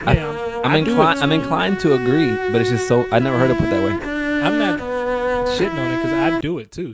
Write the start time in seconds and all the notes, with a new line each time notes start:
0.02 A#3
0.80 C#4
1.60 F#4
3.19 E4
4.04 D4
4.78 B3
5.63 E4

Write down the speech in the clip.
I I, mean, I'm I'm I do it inclined. I'm inclined to agree, but it's just so I never heard it put that way. I'm not shitting on it because I do it too.